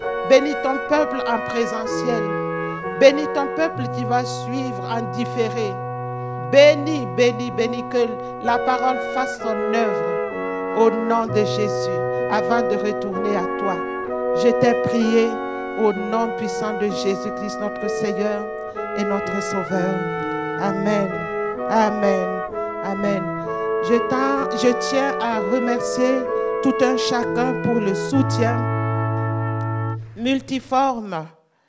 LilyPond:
<<
  \new Staff \with { instrumentName = "trumpet" } { \time 4/4 \tempo 4 = 64 fis''4 dis''4 cis''2 | dis''1~ | dis''4 fis''4 e''2 | dis''2 cis''4 dis''4 |
fis''2 dis''2 | e''4 fis''4 e''4 dis''4 | e''4 cis''4 d''4 e''8 d''8 | cis''4 b'4 a'2 | }
  \new Staff \with { instrumentName = "horn" } { \time 4/4 cis''4 b'2 ais'4 | b'1~ | b'4 cis''4 b'4 ais'4 | fis'1~ |
fis'4 ais'4 b'2~ | b'1~ | b'4 a'2 b'4~ | b'8 a'4 gis'8 e'2 | }
  \new Staff \with { instrumentName = "trombone" } { \time 4/4 fis'2 gis'4 fis'4~ | fis'1~ | fis'2 gis'4 cis'4 | b2 cis'4 b4 |
cis'4 fis'2. | gis'4 a'4. gis'8 fis'4 | e'2 fis'4 e'4~ | e'2 cis'2 | }
  \new Staff \with { instrumentName = "tuba" } { \time 4/4 ais4 b4 e4 fis4 | b,1 | b4 ais4 gis4 fis4 | b,4 b4 ais4 b4 |
ais4 fis4 b4 a4 | gis8 fis8 e8 dis8 e8 gis8 b8 a8 | gis8 e8 a8 gis8 fis4 gis4 | a4 e4 a,2 | }
>>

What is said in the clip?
Bénis ton peuple en présentiel. Bénis ton peuple qui va suivre en différé. Bénis, bénis, bénis que la parole fasse son œuvre au nom de Jésus avant de retourner à toi. Je t'ai prié au nom puissant de Jésus-Christ, notre Seigneur et notre Sauveur. Amen. Amen. Amen. Je, je tiens à remercier tout un chacun pour le soutien multiforme